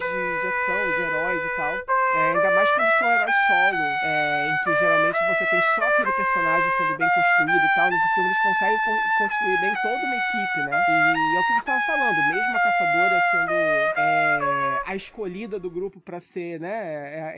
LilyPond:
\new Staff \with { instrumentName = "trumpet" } { \time 4/4 \tempo 4 = 129 b'1 | c''4 d''4 e''8 f''8 g''4 | fis''2 d''4 e''4~ | e''8 d''8 c''2 f''4 |
g''4 a''2. | gis''4 fis''2 f''4 | ais''4 gis''4. fis''8 f''4~ | f''4 dis''4 f''4 cis''4 | }